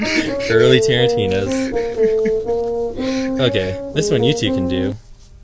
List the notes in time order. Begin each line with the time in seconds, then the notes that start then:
0.01 D#4
0.27 C#4
0.49 A3
0.96 A#3
1.45 C4
1.72 A#3
1.94 A3
2.45 A#3
2.97 C4
3.44 C#4
3.94 G#3
4.18 A#3
4.45 C4